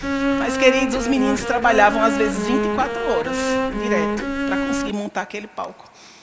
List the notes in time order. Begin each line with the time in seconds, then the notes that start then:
0.01 C#4
0.45 C4
0.96 A#3
1.16 G#3
1.39 A#3
1.62 C4
1.87 C#4
2.34 G#3
2.81 A#3
3.25 C4
3.73 G#3
4.20 C#4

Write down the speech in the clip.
Mas, queridos, os meninos trabalhavam às vezes 24 horas, direto, para conseguir montar aquele palco.